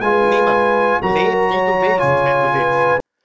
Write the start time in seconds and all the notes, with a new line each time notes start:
0.00 G#3 F4 B4 G#5
1.01 F#3 F#4 A#4 A#5
1.51 C#5
1.98 C#3 F4 G#5
2.53 B4